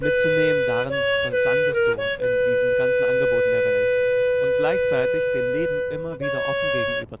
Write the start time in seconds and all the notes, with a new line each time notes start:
0.01 B4
0.89 C#5
1.31 B4
1.73 A#4
1.97 C#5
2.18 B4
6.20 C#5